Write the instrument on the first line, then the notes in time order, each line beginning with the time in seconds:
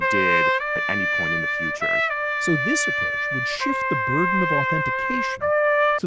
trumpet
0.00 C5
0.59 D5
1.80 E5
2.09 D5
3.59 C5
5.41 D5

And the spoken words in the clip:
did at any point in the future. So, this approach would shift the burden of authentication to